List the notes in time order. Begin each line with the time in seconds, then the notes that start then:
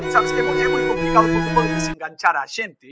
0.00 D#3 F#4 B4 F#5
0.96 E3 E4 G#5
1.46 D#4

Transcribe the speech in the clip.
Sabes, é moi, é moi complicado porque podes desenganchar a xente.